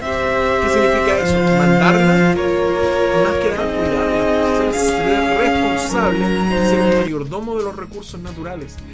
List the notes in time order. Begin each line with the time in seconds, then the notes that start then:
0.00 C4 G4 C5 E5
1.17 F3 F4 F5
2.34 A#3 A#4 C#5
3.54 C4 D#4 G#4 D#5
4.71 C#4 F5
5.88 F#3 A#4 A#5
6.49 D#4 C5